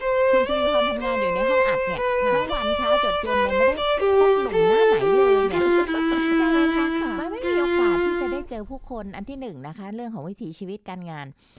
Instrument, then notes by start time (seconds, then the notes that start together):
violin
0.00 C5
0.46 D5
1.00 C5
1.97 B4
2.49 D5
3.25 B4
3.49 C5
3.77 D5
3.99 G4
4.52 A4
5.00 G4
5.52 F4
5.87 E4
7.42 F4